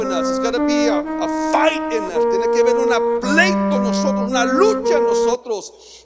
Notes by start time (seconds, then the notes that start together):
0.00 C4
0.55 D4
1.04 D#4
2.13 A#3
3.22 G3
4.29 C4
4.82 A#3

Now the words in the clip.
in us. It's got to be a, a, fight in us. Tiene que haber una pleito en nosotros, una lucha en nosotros